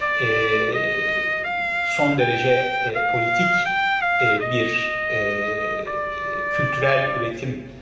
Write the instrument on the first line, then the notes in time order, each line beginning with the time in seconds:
trumpet
0.00 D5
0.73 D#5
1.43 F5
2.18 G5
2.94 F5
3.65 G5
4.01 F5
4.39 D#5
5.86 D5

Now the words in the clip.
e, son derece e, politik e, bir e, kültürel üretim